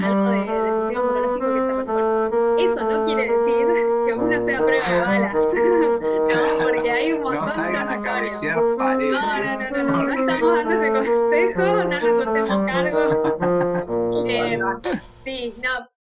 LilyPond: \new Staff \with { instrumentName = "bassoon" } { \time 4/4 \tempo 4 = 130 g4 a4 b4 c'4 | a4 ais4 a4 ais4~ | ais4 ais,4 dis8 f8 g8 dis8 | ais4 dis2. |
gis2~ gis8 ais8 c'4 | gis4 cis'4 c'8 ais8 a4 | ais4 f4 ais8 a8 g8 f8 | dis4 f4 ais,2 | }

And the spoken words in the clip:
algo de, del sistema inmunológico que se refuerza. Eso no quiere decir que uno sea prueba de balas, ¿no? Porque hay un montón de otras historias. no, no, no, no, no, no estamos dando ese consejo, no nos hacemos cargo. eh, Sí, no,